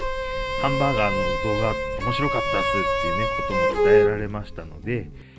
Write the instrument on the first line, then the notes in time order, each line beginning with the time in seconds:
viola
0.00 C5
2.00 C#5
3.50 C5
3.74 G#4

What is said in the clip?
ハンバーガーの動画面白かったっすっていうね、ことも伝えられましたので、